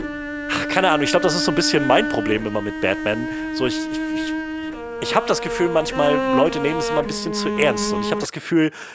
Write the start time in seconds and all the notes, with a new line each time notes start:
0.00 D4
2.39 D#4
4.72 A#3
5.91 C4
6.46 A#3
7.04 G#3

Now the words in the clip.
keine Ahnung, ich glaube, das ist so ein bisschen mein Problem immer mit Batman. So, ich, ich, ich, ich habe das Gefühl, manchmal Leute nehmen es immer ein bisschen zu ernst. Und ich habe das Gefühl,